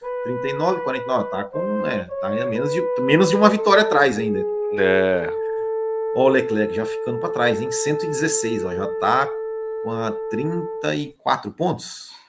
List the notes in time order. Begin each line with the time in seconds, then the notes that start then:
0.01 B4
1.52 C5
2.08 C#5
2.54 B4
3.55 A4
4.06 G#4
5.10 A4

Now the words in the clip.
39, 49. Tá com. É, tá ainda menos de, menos de uma vitória atrás ainda. É. Ó, o Leclerc já ficando para trás, em 116, ó, já tá com a 34 pontos